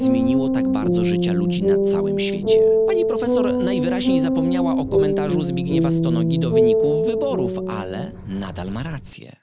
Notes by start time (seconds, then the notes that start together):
0.00 C4
0.82 F3
1.61 G3
2.44 A3
3.24 B3
4.04 C4
4.90 G3
5.28 F3
5.69 E3
6.50 A3
7.30 F#3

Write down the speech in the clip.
zmieniło tak bardzo życia ludzi na całym świecie. Pani profesor najwyraźniej zapomniała o komentarzu Zbigniewa Stonogi do wyników wyborów, ale nadal ma rację.